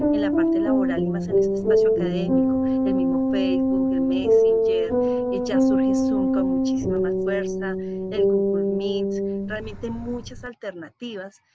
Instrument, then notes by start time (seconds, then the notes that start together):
tuba
0.00 D4
0.32 E4
0.65 C4
0.95 F3
1.30 G3
1.65 A3
1.96 F3
2.27 C4
4.24 A3
4.90 B3
5.51 C4
6.84 F#3
8.14 G3